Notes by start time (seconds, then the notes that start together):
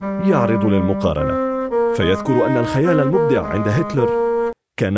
0.01 G3
1.16 C4
1.70 A#3
1.99 G#3
2.25 D#4
2.84 C4
3.12 A#3
3.41 G#3
3.95 A#3